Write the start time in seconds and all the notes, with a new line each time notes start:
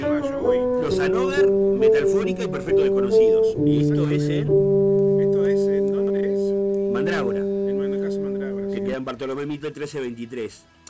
0.02 D4
0.19 C#4
0.44 B3
0.89 F#3
1.35 G3
1.78 A3
2.00 G3
2.22 F#3
2.68 G3
3.09 A3
3.57 D3
4.47 G3